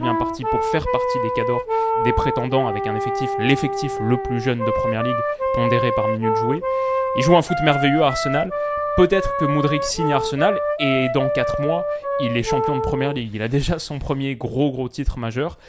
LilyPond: \new Staff \with { instrumentName = "saxophone" } { \time 4/4 \tempo 4 = 145 e'4 a'4 b'2 | a'2 g'2~ | g'2. c''4 | d''4 c''2 a'4 |
c''2 f''4. e''8~ | e''8 d''4. cis''2 | a'4 d''4 e''4 d''4~ | d''4 cis''4 a'2 | }